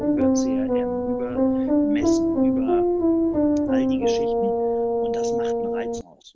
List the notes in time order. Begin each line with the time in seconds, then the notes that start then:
0.00 D4
0.18 C4
0.67 B3
1.35 C4
1.67 D4
2.02 E4
2.35 C4
2.67 F4
2.99 E4
3.33 D4
3.67 C4
4.01 A#3